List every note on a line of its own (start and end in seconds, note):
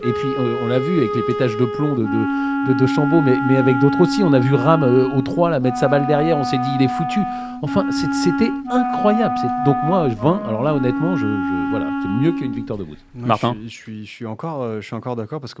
0.00 2.00 G#4
2.00 5.56 C#4
5.60 7.62 B3
7.62 8.63 C#4
8.63 10.14 B3
10.14 10.65 G#3
10.66 12.70 C#4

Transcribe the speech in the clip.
Et puis, euh, on l'a vu avec les pétages de plomb de, de, de, de Chambaud, mais, mais, avec d'autres aussi. On a vu Ram euh, au 3, là, mettre sa balle derrière, on s'est dit, il est foutu. Enfin, c'était incroyable. Donc moi, 20, alors là, honnêtement, je, je voilà, c'est mieux qu'une victoire de Woods. Martin je suis, je suis, je suis encore, euh, je suis encore d'accord, parce que